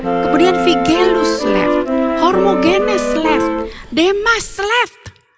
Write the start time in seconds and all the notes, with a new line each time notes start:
0.00 F3 C4 A4 F5
0.91 A3 F4 C5
1.16 E4
1.37 B3 D4 G4 D5
1.63 F4
1.84 C4 E4 E5
2.29 F#3 A4 D5
2.75 G#3 B3 B4
3.20 A3 E4 A4 C5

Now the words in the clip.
Kemudian Vigelus left. Hormogenes left. Demas left.